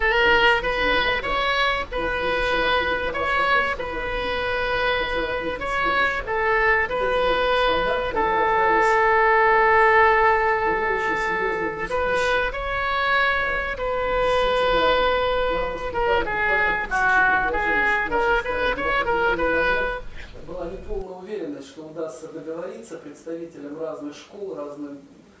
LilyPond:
\new Staff \with { instrumentName = "oboe" } { \time 4/4 \tempo 4 = 96 ais'4 b'4 cis''4 b'4~ | b'4 cis''4 b'2~ | b'4 cis''4 a'4 b'4~ | b'4 a'2.~ |
a'2. b'4 | cis''2 b'2~ | b'4. ais'8 gis'4 fis'4 | gis'4 ais'8 b'8 cis''8 ais'8 b'4 | }